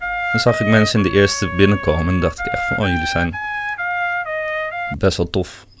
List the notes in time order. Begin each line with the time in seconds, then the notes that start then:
0.00 F5
0.45 D#5
0.95 C#5
2.37 F5
2.82 G5
3.32 G#5
3.77 F5
4.25 D#5
4.71 F5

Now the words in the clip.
Dan zag ik mensen in de eerste binnenkomen en dacht ik echt van: oh, jullie zijn best wel tof.